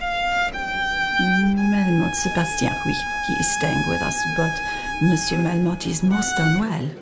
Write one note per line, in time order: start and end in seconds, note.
0.00 0.51 F5
0.53 1.55 G5
1.57 6.10 G#5
6.10 6.61 F#5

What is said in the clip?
Melmoth Sebastian, oui, he is staying with us, but Monsieur Melmoth is most unwell.